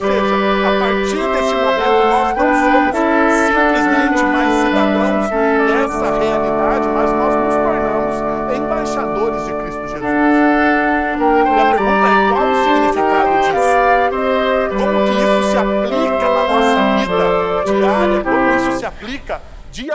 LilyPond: <<
  \new Staff \with { instrumentName = "flute" } { \time 4/4 \tempo 4 = 102 d''2 e''4 fis''4 | g''4 e''4 fis''2 | e''4. d''2~ d''8~ | d''1~ |
d''4 fis''2 g''4 | ais''4 a''4 g''4 f''4 | dis''4 d''2 e''4 | f''8 e''8 d''2 c''4 | }
  \new Staff \with { instrumentName = "oboe" } { \time 4/4 b'2 c''2 | b'4 a'2 b'4~ | b'4 a'4 fis'2~ | fis'1~ |
fis'4 a'2 ais'8 c''8 | d''4 c''4 ais'8 c''8 d''4 | c''4 b'2 c''4~ | c''2 b'4 g'4 | }
  \new Staff \with { instrumentName = "clarinet" } { \time 4/4 g'2. a'4 | d'4 e'4 d'2~ | d'4 cis'4 a2~ | a1~ |
a4 d'2. | g'1~ | g'1 | c'4 a'4 g'8 f'8 e'4 | }
  \new Staff \with { instrumentName = "bassoon" } { \time 4/4 g2 c'4 a4 | b4 cis'4 d'8 cis'8 b8 a8 | g4 a4 d2~ | d1~ |
d4 d'2 ais8 a8 | g4 c'8 d'8 dis'4 b4 | c'4 g2 c'8 b8 | a8 g8 f4 g4 c4 | }
>>